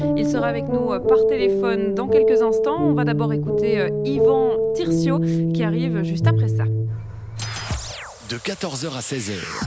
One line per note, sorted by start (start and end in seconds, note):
0.00 0.34 D4
0.36 0.68 C#4
0.68 1.03 B3
1.04 1.38 A3
1.38 2.07 G3
2.08 2.76 A3
2.76 3.45 D3
3.46 4.15 G#3
4.15 4.83 A3
4.83 6.21 E3
6.21 6.90 A2